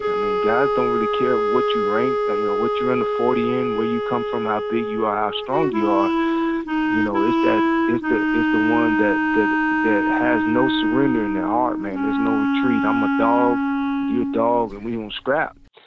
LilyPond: \new Staff \with { instrumentName = "clarinet" } { \time 4/4 \tempo 4 = 131 gis'1~ | gis'1~ | gis'1 | fis'8 e'2 dis'4 e'8~ |
e'4. dis'2~ dis'8~ | dis'1~ | dis'2 cis'2~ | cis'1 | }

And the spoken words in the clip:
I mean, guys don't really care what you rank, uh, you know, what you're in the 40 in, where you come from, how big you are, how strong you are. You know, it's that it's the it's the one that that that has no surrender in their heart, man. There's no retreat. I'm a dog, you're a dog, and we don't scrap.